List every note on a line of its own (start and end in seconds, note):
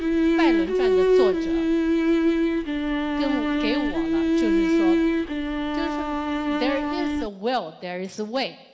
0.00 0.66 E4
0.67 1.33 F#4
1.33 2.65 E4
2.65 3.94 D4
3.94 5.25 E4
5.28 7.26 D4